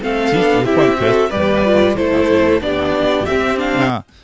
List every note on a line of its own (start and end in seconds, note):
0.00 0.33 A3
0.00 0.33 C4
0.00 0.65 A4
0.00 0.65 F5
0.33 0.64 B3
0.33 0.65 D4
0.64 1.29 C4
0.64 0.97 E4
0.64 0.98 G4
0.64 1.30 E5
0.97 1.29 F#4
0.97 1.29 A4
1.29 1.97 G3
1.29 1.63 G4
1.29 1.94 B4
1.29 1.96 D5
1.64 1.96 F4
1.96 2.60 A3
1.96 2.60 E4
1.96 2.62 A4
1.96 2.61 C5
2.60 3.26 B3
2.60 3.26 D4
2.60 3.90 G4
2.60 3.25 D5
3.25 3.57 C4
3.25 3.90 C4
3.25 3.58 E5
3.57 3.90 D4
3.57 3.90 F5